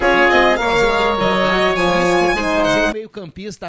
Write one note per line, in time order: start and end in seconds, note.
0.00 0.29 C#4
0.00 0.56 F4
0.00 0.58 G#4
0.00 0.30 C#5
0.29 0.59 C4
0.29 0.56 D#5
0.56 0.87 A#3
0.56 1.45 A#4
0.56 2.36 C#5
0.56 1.15 F5
0.87 1.17 G#3
1.18 1.75 F#3
1.18 1.75 D#5
1.49 1.77 F#4
1.75 2.33 F3
1.75 2.35 F4
1.75 2.63 G#5
2.33 2.92 G#3
2.33 2.93 D#4
2.33 2.93 C5
2.63 2.93 F#5